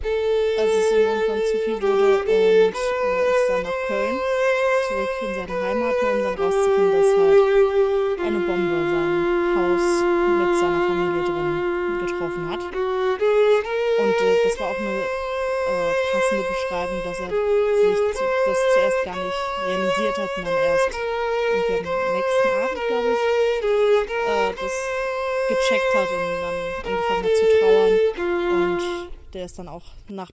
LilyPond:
\new Staff \with { instrumentName = "violin" } { \time 4/4 \tempo 4 = 66 a'2 g'8 a'8 b'4 | c''2 b'4 g'4~ | g'4 f'2.~ | f'2 fis'8 gis'8 ais'4 |
c''2. gis'4 | c''4 cis''4. c''8 ais'4 | c''4 ais'4 gis'8 ais'8 c''4~ | c''4. ais'8 a'4 f'4 | }